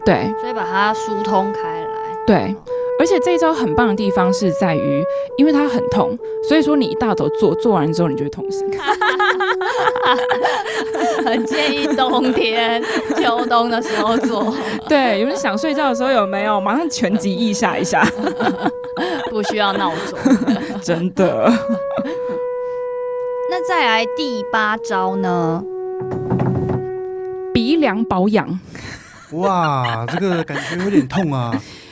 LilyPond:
\new Staff \with { instrumentName = "horn" } { \time 4/4 \tempo 4 = 68 a'2. b'4 | a'8 b'8 cis''4 b'4 a'4~ | a'4. g'8 fis'4 b'4 | a'1~ |
a'4 cis''2 b'4~ | b'1 | cis''4 b'2. | ais'4 fis'2. | }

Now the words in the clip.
对，所以把它疏通开来。对。而且这一招很棒的地方是在于，因为它很痛，所以说你一大早做做完之后，你就会痛醒。很建议冬天、秋冬的时候做。对，有没有想睡觉的时候有没有马上全集腋下一下？不需要闹钟，真的。那再来第八招呢？鼻梁保养。哇，这个感觉有点痛啊。